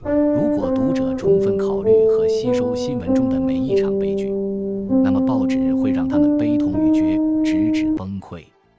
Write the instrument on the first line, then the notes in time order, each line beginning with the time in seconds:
tuba
0.04 D4
0.60 C4
1.22 G3
1.83 A3
2.44 B3
3.06 C4
3.68 G3
4.89 C4
6.11 D4
6.73 D#4